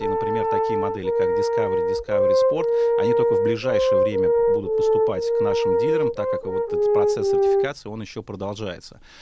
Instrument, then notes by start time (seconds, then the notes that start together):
horn
0.00 A4
1.03 A#4
2.07 C5
2.56 A#4
3.62 C5
4.11 A#4
4.63 A4
5.13 A#4
6.16 C5
6.43 A#4
6.67 G#4
7.17 G4